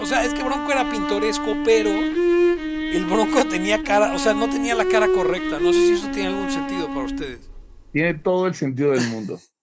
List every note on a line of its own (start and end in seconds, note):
0.00 1.70 D4
1.70 2.13 D#4
2.14 2.57 F4
2.57 3.83 D#4
3.83 4.69 C#4
4.70 5.35 F#4
5.36 5.58 D#4
5.58 6.00 F4
6.00 7.29 C#4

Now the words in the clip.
O sea, es que Bronco era pintoresco, pero el Bronco tenía cara, o sea, no tenía la cara correcta. No sé si eso tiene algún sentido para ustedes. Tiene todo el sentido del mundo.